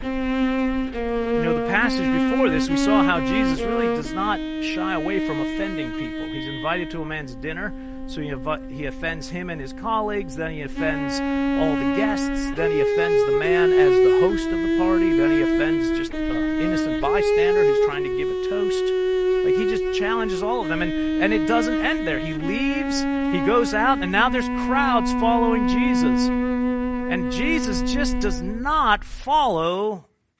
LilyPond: \new Staff \with { instrumentName = "viola" } { \time 4/4 \tempo 4 = 67 c'4 ais4 c'4 cis'8 c'8 | ais8 dis'2.~ dis'8 | c'1 | cis'2 gis'4 fis'4 |
e'2 dis'4 gis'4 | fis'2. dis'4~ | dis'4 cis'2 b4~ | b1 | }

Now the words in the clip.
You know, the passage before this, we saw how Jesus really does not shy away from offending people. He's invited to a man's dinner, so he, he offends him and his colleagues, then he offends all the guests, then he offends the man as the host of the party, then he offends just an innocent bystander who's trying to give a toast. Like he just challenges all of them and, and it doesn't end there. He leaves, he goes out, and now there's crowds following Jesus. And Jesus just does not follow